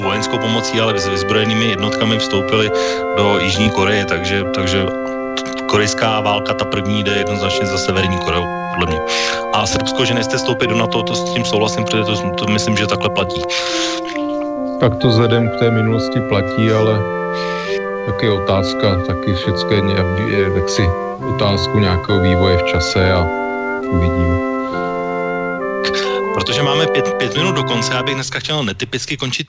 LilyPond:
<<
  \new Staff \with { instrumentName = "trumpet" } { \time 4/4 \tempo 4 = 68 c''4 d''4 e''4 f''4 | g''4 e''2. | f''4 gis''4 g''2 | a''1~ |
a''4 g''8 f''8 e''4 d''4~ | d''4 e''8 d''2~ d''8 | c''4 f''2 e''4 | f''4 d''8 c''8 d''4 c''4 | }
  \new Staff \with { instrumentName = "horn" } { \time 4/4 g'2 c''2 | d''4 c''2.~ | c''2 cis''4 c''4~ | c''1 |
d''2 c''2 | b'4 c''2 b'4 | g'4 c''4 g'2 | a'4 g'2. | }
  \new Staff \with { instrumentName = "trombone" } { \time 4/4 e'4 g'2 c'4 | g'1 | c'4 f'2 e'4 | f'1~ |
f'4 g'2 a'4 | g'2 a'4 g'8 f'8 | e'4 c'4 d'4 c'4~ | c'4. b16 a16 b4 e'4 | }
  \new Staff \with { instrumentName = "tuba" } { \time 4/4 c'4 b4 c'4 a4 | b4 c'2. | gis8 g8 f4 ais4 c'4 | f2. f'8 e'8 |
d'8 c'8 b4 c'4 f4 | g4 c'4 f4 g4 | c4 a4 b4 c'4 | f4 g2 c4 | }
>>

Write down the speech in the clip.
vojenskou pomocí, ale s vyzbrojenými jednotkami vstoupili do Jižní Koreje, takže, takže korejská válka, ta první jde jednoznačně za Severní Koreou podle mě. A Srbsko, že nejste stoupit do NATO, to s tím souhlasím, protože to, to myslím, že takhle platí. Tak to vzhledem k té minulosti platí, ale taky otázka, taky všechno je jaksi otázku nějakého vývoje v čase a uvidíme. Protože máme pět, pět minut do konce, já bych dneska chtěl netypicky končit